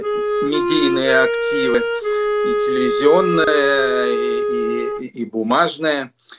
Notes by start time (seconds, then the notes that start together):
0.00 G#4
0.50 F4
1.03 A#4
2.01 G#4